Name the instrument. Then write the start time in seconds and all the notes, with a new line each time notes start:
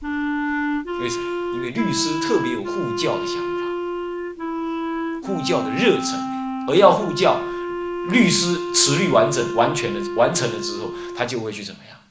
clarinet
0.02 D4
0.84 F4
1.74 E4
2.61 F4
4.36 E4
5.22 C4
6.97 F4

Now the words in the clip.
为什么？因为律师特别有护教的想法，护教的热忱，而要护教，律师持律完整、完全的完成了之后，他就会去怎么样？